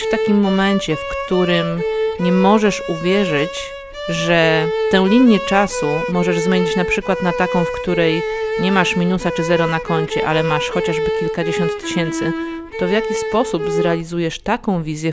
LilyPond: \new Staff \with { instrumentName = "violin" } { \time 4/4 \tempo 4 = 137 a'4 d''4 cis''4 d''4 | a'4 b'4 cis''2~ | cis''4 d''4 a'4. b'8 | cis''4 b'4 a'2 |
b'2 a'2~ | a'4 b'4. gis'8 a'8 b'8~ | b'8 a'4. gis'4 e'4~ | e'4 a'2 gis'4 | }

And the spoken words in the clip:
w takim momencie, w którym nie możesz uwierzyć, że tę linię czasu możesz zmienić na przykład na taką, w której nie masz minusa czy zero na koncie, ale masz chociażby kilkadziesiąt tysięcy, to w jaki sposób zrealizujesz taką wizję,